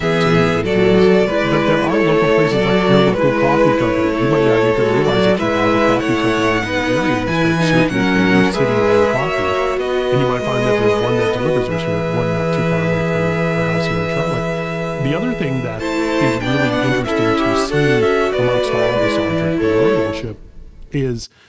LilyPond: <<
  \new Staff \with { instrumentName = "violin" } { \time 4/4 \tempo 4 = 95 e''4 d''2 cis''4 | d''4 b'4 cis''2 | d''8 e''4 fis''2 gis''8~ | gis''8 fis''4 e''2 dis''8~ |
dis''2~ dis''8 e''4.~ | e''1~ | e''4 a''4 g''8 fis''8 e''4 | fis''8 e''8 d''2 cis''4 | }
  \new Staff \with { instrumentName = "violin" } { \time 4/4 gis'4 a'4 b'4 a'4~ | a'4 b'4. a'4.~ | a'8 b'4 cis''4 b'4.~ | b'8 ais'4 b'4 cis''4 b'8~ |
b'1~ | b'1~ | b'4 c''4 d''8. fis'16 e'4 | a'4 b'2 a'4 | }
  \new Staff \with { instrumentName = "viola" } { \time 4/4 b4 fis'4 e'2 | fis'4 e'2~ e'8 fis'8~ | fis'8 e'2 dis'4 e'8 | dis'8 cis'4 gis'4 fis'4.~ |
fis'8 gis'4 a'8 fis'8 gis'4.~ | gis'1~ | gis'4 e'4 d'4 a'8 g'8 | fis'2 e'2 | }
  \new Staff \with { instrumentName = "cello" } { \time 4/4 e4 fis4 gis4 a4 | fis4 gis4 a4. gis8 | fis8 gis4 a4 b4 e8~ | e8 fis4 gis4 ais4 b8~ |
b8 gis4 b4 e4.~ | e1~ | e4 a4 b4 cis'4 | d'8 cis'8 b8 a8 gis8 e8 a4 | }
>>